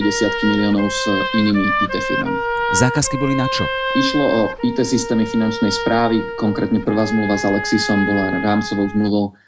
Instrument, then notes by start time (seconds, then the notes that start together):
oboe
0.00 A#4
0.77 C5
1.53 D5
1.88 C5
2.24 A#4
3.03 C5
4.58 A#4
6.87 G#4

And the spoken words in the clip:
desiatky miliónov s inými IT firmami. Zákazky boli na čo? Išlo o IT systémy finančnej správy, konkrétne prvá zmluva s Alexisom bola rámcovou zmluvou